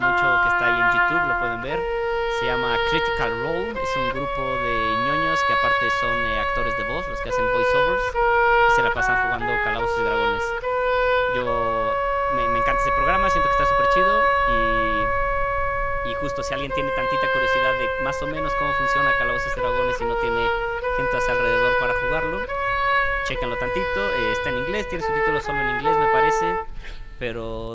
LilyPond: \new Staff \with { instrumentName = "oboe" } { \time 4/4 \tempo 4 = 72 f'2 ais'2~ | ais'8 c''8 cis''2.~ | cis''8. b'4 ais'4 fis'8 gis'8 ais'16~ | ais'8. b'4 cis''2~ cis''16~ |
cis''1 | c''2 cis''4. b'8 | ais'4 b'2 cis''4 | b'2 a'8 gis'8 a'4 | }